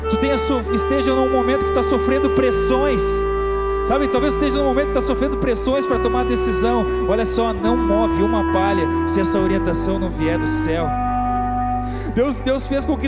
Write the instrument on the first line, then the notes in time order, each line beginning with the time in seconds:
clarinet
0.00 A4
0.65 G4
5.72 F#4
7.58 E4
10.13 D#4
10.76 B3